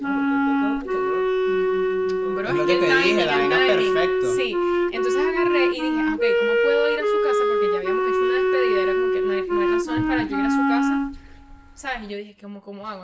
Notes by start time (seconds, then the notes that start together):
0.00 C#4
0.84 F#4
2.47 F4
3.28 F#4
4.49 F4
4.92 F#4
5.33 F4
5.75 D#4
6.17 A#4
6.99 G#4
7.82 F#4
9.46 F4
9.84 D#4
10.28 C#4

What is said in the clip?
No, porque todo, todo te cayó tin, tin, tin, tin, todo. Bro, Es lo que te dije, la vaina perfecto. Sí, entonces agarré y dije, ah, ok, ¿cómo puedo ir a su casa? Porque ya habíamos hecho una despedida, era como que no hay, no hay razones para yo ir a su casa, ¿sabes? Y yo dije, ¿cómo, ¿cómo hago?